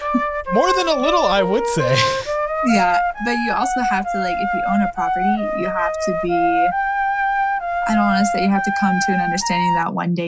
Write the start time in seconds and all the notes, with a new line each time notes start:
0.00 D5
0.45 C5
0.89 D5
1.36 A#4
1.78 C5
2.25 D5
2.47 D#5
2.67 F5
3.14 G#5
3.58 F#5
4.03 F5
4.94 F#5
5.36 D#5
6.28 F5
6.71 G5
7.60 F5
8.50 G5
9.40 A#5